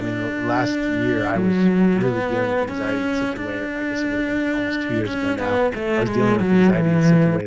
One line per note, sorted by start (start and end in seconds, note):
0.00 1.35 D4
1.35 2.01 F#3
2.01 2.68 B3
2.68 3.36 C#4
3.36 5.04 D4
5.05 5.38 C#4
5.38 5.72 B3
5.74 6.06 A3
6.06 6.39 G#3
6.39 6.73 F#3
6.73 7.40 E3